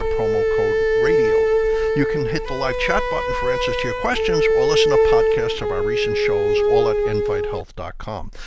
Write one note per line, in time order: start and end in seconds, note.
0.00 2.45 A4
2.45 4.09 B4
4.14 5.58 A4
5.58 7.61 G#4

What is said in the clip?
a promo code RADIO. You can hit the live chat button for answers to your questions or listen to podcasts of our recent shows, all at invitehealth.com.